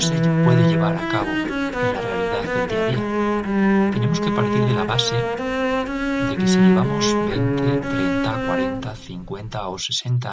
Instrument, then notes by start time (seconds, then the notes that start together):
cello
0.00 E3
0.98 E4
1.23 D#4
1.48 C#4
1.73 B3
1.95 A#3
2.45 B3
2.68 A3
2.95 G#3
3.44 G3
3.94 G#3
4.89 A#3
5.38 C4
5.86 C#4
6.37 F#3
6.82 G#3
7.34 C#3
7.82 C#4
8.31 C4